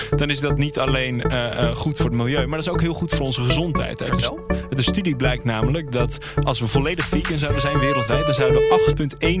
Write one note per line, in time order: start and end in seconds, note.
0.00 7.50 A4
7.51 8.08 C#5
8.10 8.38 D5
8.38 8.93 A4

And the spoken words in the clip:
dan is dat niet alleen uh, uh, goed voor het milieu, maar dat is ook heel goed voor onze gezondheid. Vertel. De studie blijkt namelijk dat als we volledig vegan zouden zijn wereldwijd, dan zouden 8,1